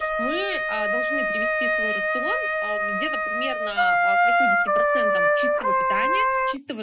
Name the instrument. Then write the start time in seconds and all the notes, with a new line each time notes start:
trumpet
0.00 D#5
3.75 F5
4.66 D5
5.62 C5